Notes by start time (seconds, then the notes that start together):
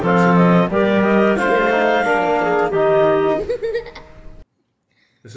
0.00 F3 C4 A4 F5
0.35 D#5
0.69 G3 G4 A#4 D5
1.03 D#5
1.35 A3 F4 C5 F5
1.71 D#4
2.03 A#3 D4 A#4
2.41 G#4
2.70 D#3 D#4 G4 D#5